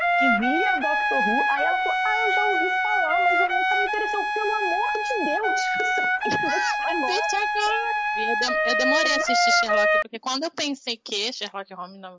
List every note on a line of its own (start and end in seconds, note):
0.00 0.38 F5
0.41 0.80 F#5
0.80 1.56 G#5
1.56 3.09 F#5
3.09 3.47 F5
3.49 3.87 F#5
3.87 5.41 G#5
5.43 6.20 F#5
6.20 8.47 G#5
8.47 9.24 D#5
9.26 9.64 F5
9.67 10.02 D#5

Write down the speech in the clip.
que via Doctor Who, aí ela falou, ah, eu já ouvi falar, mas eu nunca me interessei. Pelo amor de Deus, você tem que ver agora. Assiste agora. Eu, de, eu demorei a assistir Sherlock, porque quando eu pensei que Sherlock Holmes na